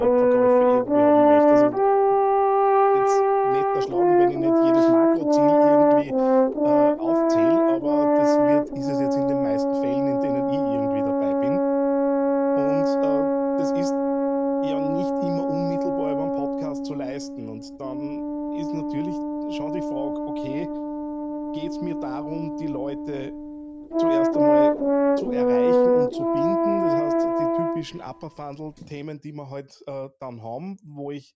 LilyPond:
\new Staff \with { instrumentName = "horn" } { \time 4/4 \tempo 4 = 69 b4 d'4 g'2~ | g'8 f'8 e'4 d'4 c'8 d'8 | e'4 d'4 cis'2~ | cis'1~ |
cis'1~ | cis'8 d'2.~ d'8~ | d'2.~ d'8 e'8 | d'8 cis'8 b4 e'2 | }